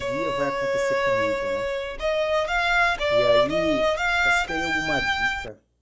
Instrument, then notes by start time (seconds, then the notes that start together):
violin
0.00 C#5
1.99 D#5
2.47 F5
2.99 D5
3.49 D#5
3.97 F5
4.47 G5